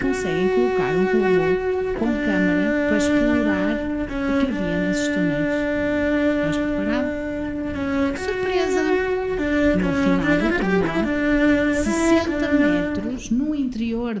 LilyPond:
\new Staff \with { instrumentName = "cello" } { \time 4/4 \tempo 4 = 147 fis'1~ | fis'8. e'16 d'2.~ | d'2 cis'4 d'4~ | d'1~ |
d'2. cis'4 | fis'2. d'4 | cis'4 d'8 e'16 f'16 g'8 e'8 d'4~ | d'4 e'4 d'2 | }